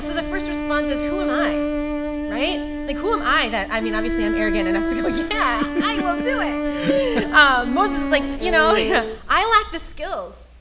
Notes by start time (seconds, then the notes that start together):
0.00 D4
3.80 E4
5.31 D4
7.62 C#4
8.39 A3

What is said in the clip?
So the first response is, "Who am I?" Right? Like, who am I that? I mean, obviously, I'm arrogant enough to go, "Yeah, I will do it." Um, Moses is like, you know, I lack the skills.